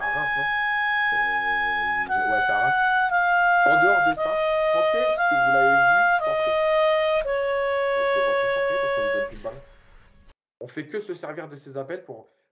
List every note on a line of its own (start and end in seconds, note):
0.00 2.07 G#5
2.07 3.10 F#5
3.10 4.13 F5
4.16 5.17 D#5
5.17 6.19 F5
6.19 7.23 D#5
7.24 9.31 C#5